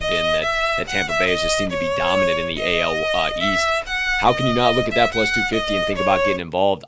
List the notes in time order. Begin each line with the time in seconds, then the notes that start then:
0.00 D#5
0.41 E5
0.87 F#5
1.09 E5
1.26 D#5
1.69 C#5
2.56 D#5
3.39 E5
3.86 F#5
4.25 D#5
4.91 E5
5.12 F#5
5.52 D#5
5.95 C#5